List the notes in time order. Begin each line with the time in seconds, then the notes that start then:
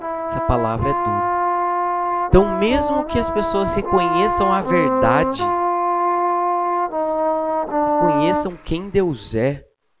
0.00 E4
0.78 F4
2.30 E4
2.68 D4
3.06 E4
3.84 F4
4.64 C4
5.37 F4
6.90 D#4
7.70 D4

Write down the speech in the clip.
essa palavra é dura. Então, mesmo que as pessoas reconheçam a verdade, reconheçam quem Deus é,